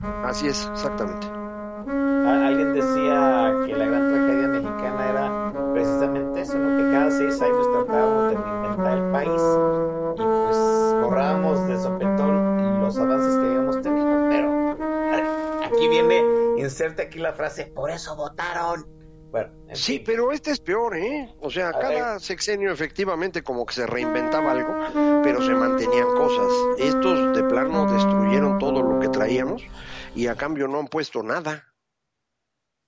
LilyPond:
\new Staff \with { instrumentName = "bassoon" } { \time 4/4 \tempo 4 = 65 gis2 cis'4 c'4 | cis'4 gis4 cis4 cis'4 | b8 a8 gis8 fis8 e4 a4 | fis4 g4 c'4 d'4 |
dis'4 ais4 dis2~ | dis1~ | dis2 dis'4 d'8 c'8 | b4 c'4 g4 c4 | }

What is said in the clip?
Así es, exactamente. Alguien decía que la gran tragedia mexicana era precisamente eso, ¿no? Que cada seis años tratábamos de reinventar el país y pues borrábamos de sopetón los avances que habíamos tenido, pero aquí viene, inserte aquí la frase, por eso votaron. Bueno, en Sí, fin. pero este es peor, ¿eh? O sea, A cada ver. sexenio efectivamente como que se reinventaba algo, pero se mantenían cosas. Estos de plano destruyeron todo lo que traíamos y a cambio no han puesto nada.